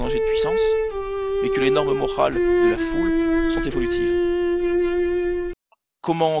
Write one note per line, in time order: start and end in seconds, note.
0.03 0.90 A4
0.90 2.28 G4
2.33 2.76 F4
2.76 3.68 E4
3.72 5.53 F4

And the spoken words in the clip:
en de puissance, mais que les normes morales de la foule sont évolutives. Comment,